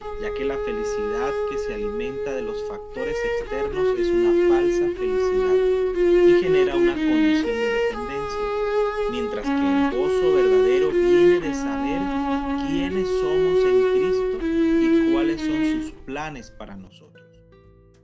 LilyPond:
\new Staff \with { instrumentName = "viola" } { \time 4/4 \tempo 4 = 121 gis'1~ | gis'2 ais'4 gis'8 fis'8 | f'2 fis'2 | f'4 fis'8 f'8 dis'4 ais'4 |
gis'2. cis'4 | fis'2 f'4 cis'4~ | cis'2 fis'2~ | fis'4 e'2 dis'4 | }